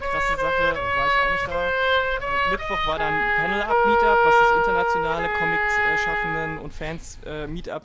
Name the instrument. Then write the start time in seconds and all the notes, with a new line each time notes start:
oboe
0.00 C#5
0.37 C5
0.74 C#5
1.49 C5
2.20 C#5
2.58 D#5
2.97 G#4
3.69 A#4
5.17 G#4